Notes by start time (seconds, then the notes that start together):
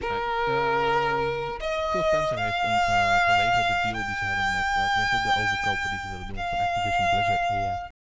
0.01 A#4
1.60 D#5
2.36 F5
3.93 G5
6.36 F5